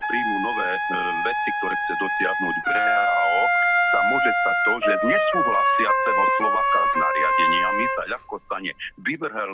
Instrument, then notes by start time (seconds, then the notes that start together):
trumpet
0.00 G#5
2.64 F5
4.81 D#5
5.32 C#5
5.87 C5
6.40 C#5
6.94 C5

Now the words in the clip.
príjmú nové e, veci, ktoré chce dosiahnuť VHO, sa môže stať to, že z nesúhlasiaceho Slovaka s nariadeniami sa ľahko stane vyvrhel